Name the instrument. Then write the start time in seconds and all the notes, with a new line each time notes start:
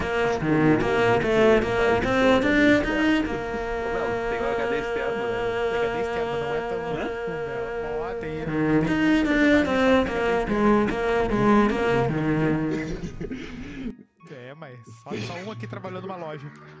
cello
0.00 A#3
0.41 D#3
0.81 A#3
1.22 A3
1.62 A#3
2.04 C4
2.42 D4
2.84 D#4
3.25 A#3
8.46 D#3
8.87 D#4
9.25 D4
9.65 C4
10.07 A#3
10.48 G#3
10.90 A#3
11.30 G#3
11.70 A#3
12.09 D#3